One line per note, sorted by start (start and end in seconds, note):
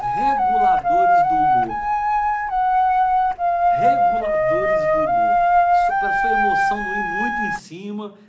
0.00 0.37 G#5
0.37 0.80 F#5
0.83 1.22 F5
1.22 1.64 F#5
1.67 2.49 G#5
2.49 3.33 F#5
3.37 4.21 F5
4.21 5.06 D#5
5.06 5.89 F5
5.89 6.72 G5
6.72 7.57 G#5